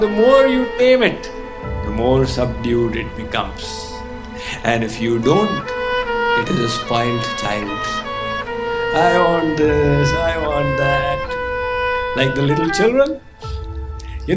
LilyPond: \new Staff \with { instrumentName = "oboe" } { \time 4/4 \tempo 4 = 149 ais'2 b'2~ | b'1~ | b'1~ | b'4 cis''4 b'4 ais'4 |
dis''4 cis''2 dis''4 | cis''4 ais'2. | b'2 c''2 | b'2. a'8 g'8 | }